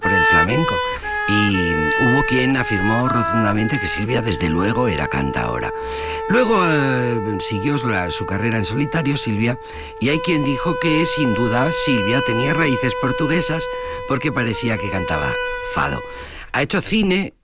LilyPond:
\new Staff \with { instrumentName = "oboe" } { \time 4/4 \tempo 4 = 118 a'4 b'4 gis'4 a'4~ | a'4 gis'4 e'4 gis'4 | a'1~ | a'1~ |
a'2.~ a'8. b'16~ | b'1~ | b'1~ | b'8 ais'8 b'2. | }